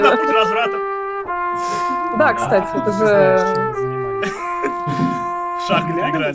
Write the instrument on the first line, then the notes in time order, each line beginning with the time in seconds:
trombone
0.00 A4
0.62 G4
1.27 F4
2.49 E4
3.12 A4
3.73 G4
4.37 F4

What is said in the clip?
на путь разврата. Да, кстати, это Ты знаешь, чем же... мы занимались. В шахматы играли,